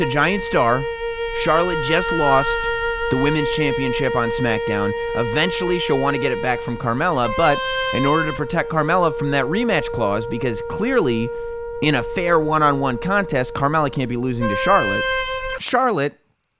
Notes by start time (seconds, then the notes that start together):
0.00 A#4
7.23 C5
8.39 A#4
14.40 C5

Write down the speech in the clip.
a giant star. Charlotte just lost the women's championship on SmackDown. Eventually, she'll want to get it back from Carmella, but in order to protect Carmella from that rematch clause, because clearly in a fair one on one contest, Carmella can't be losing to Charlotte, Charlotte